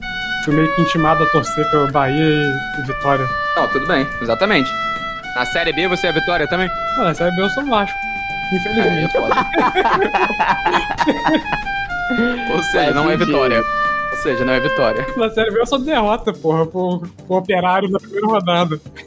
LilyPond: \new Staff \with { instrumentName = "oboe" } { \time 4/4 \tempo 4 = 126 fis''4 cis''4 d''4 e''4 | fis''2 d''2~ | d''4 e''2 fis''4 | g''4. fis''8 e''4 fis''4 |
g''1~ | g''4 gis''4 g''8 gis''8 ais''4 | gis''8 g''8 f''4 g''4 f''8 dis''8 | d''2 c''2 | }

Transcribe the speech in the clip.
fui meio que intimado a torcer pelo Bahia e, e Vitória. Não, tudo bem, exatamente. Na Série B você é a Vitória também? Não, na Série B eu sou Vasco. Aí é Infelizmente. foda. Ou seja, Faz não é sentido. vitória. Ou seja, não é vitória. Na Série B eu sou derrota, porra, pro, pro operário na primeira rodada.